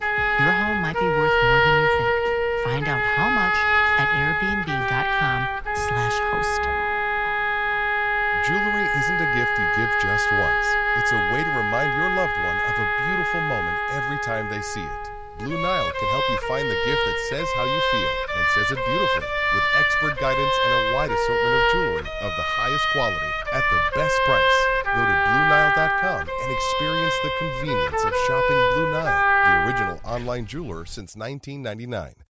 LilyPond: \new Staff \with { instrumentName = "oboe" } { \time 4/4 \tempo 4 = 64 gis'4 ais'2 gis'4~ | gis'4 g'4 gis'2~ | gis'1~ | gis'1~ |
gis'8 cis''8 c''8 ais'4 c''4 d''8 | c''8 d''4 c''4 ais'4 dis''8~ | dis''4 d''8 c''4 g'4. | c''4. b'16 a'16 b'4 g'4 | }